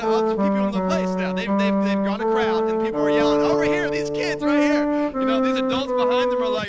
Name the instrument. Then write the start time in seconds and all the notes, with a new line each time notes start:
bassoon
0.00 A3
0.36 G3
0.73 F#3
1.45 G3
2.18 A3
2.91 D3
4.39 D4
5.12 C4
5.85 B3